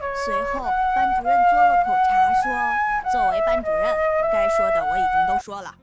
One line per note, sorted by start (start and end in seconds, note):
0.00 0.60 C#5
0.62 1.22 F#5
1.23 1.83 F5
1.83 2.41 F#5
2.41 3.01 G#5
3.03 3.31 F#5
3.31 3.61 E5
3.63 4.22 D#5
4.22 4.80 E5
4.80 5.40 F#5